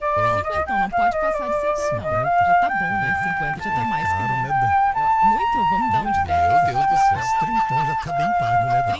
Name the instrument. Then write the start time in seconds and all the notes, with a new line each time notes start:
flute
0.00 D5
0.43 D#5
0.66 G5
0.92 F5
1.12 D#5
1.33 D5
2.01 D#5
2.23 F5
2.68 G5
3.59 A5
4.48 G5
4.94 A5
5.38 A#5
5.81 A5
6.04 G5
6.27 F5
6.73 G5
7.15 A5
8.06 F5